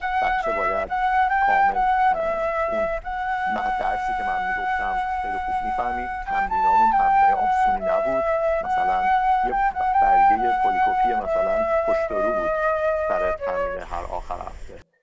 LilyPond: \new Staff \with { instrumentName = "flute" } { \time 4/4 \tempo 4 = 139 fis''4 e''4 fis''4 g''4 | fis''4 e''2 fis''4~ | fis''1~ | fis''2~ fis''8 g''8 a''4 |
g''4 fis''4 e''2 | fis''2 g''8 fis''8 g''4 | fis''2 e''2 | dis''2. cis''4 | }